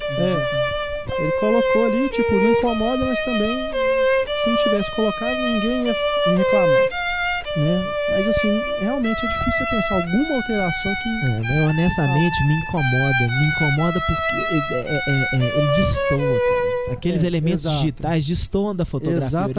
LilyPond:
\new Staff \with { instrumentName = "violin" } { \time 4/4 \tempo 4 = 113 d''2 c''2 | ais'4 dis''2 c''4 | d''4 dis''2 d''4 | c''4 f''4 d''2~ |
d''4 e''2 fis''4~ | fis''4. g''8 a''2 | g''4 fis''4 e''2 | fis''4 d''4 cis''8 b'4. | }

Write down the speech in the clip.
De vez É. em quando. Ele colocou ali, tipo, não incomoda, mas também se não tivesse colocado, ninguém ia me reclamar. Né? Mas assim, realmente é difícil você pensar alguma alteração que. É, mas honestamente me incomoda. Me incomoda porque é, é, é, é, ele destoa, cara. Aqueles É, elementos exato. digitais destoam da fotografia Exatamente.